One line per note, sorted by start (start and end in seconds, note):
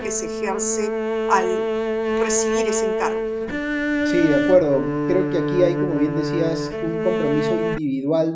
0.00 3.48 A3
3.50 4.57 D4
4.58 6.71 D3
6.71 7.78 A3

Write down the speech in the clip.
que se ejerce al recibir ese encargo. Sí, de acuerdo. Creo que aquí hay, como bien decías, un compromiso individual